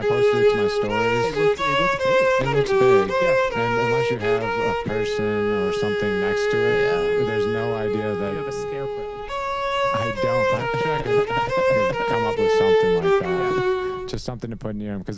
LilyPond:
\new Staff \with { instrumentName = "violin" } { \time 4/4 \tempo 4 = 136 gis'2 ais'4 gis'8 cis''8~ | cis''8 c''4 ais'16 gis'16 g'4 c''4 | ais'4. gis'8 ais'4 gis'4~ | gis'1~ |
gis'1~ | gis'4 cis''2 c''4 | ais'4 gis'8 ais'8 c''4 ais'4 | a'4. g'8 fis'2 | }